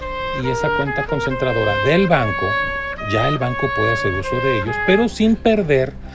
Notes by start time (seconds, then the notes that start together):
0.00 C5
0.43 A#4
0.85 G#4
1.08 A#4
1.29 C5
2.11 C#5
2.97 D#5
3.39 C#5
4.23 C5
4.66 G#4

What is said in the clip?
y esa cuenta concentradora del banco, ya el banco puede hacer uso de ellos, pero sin perder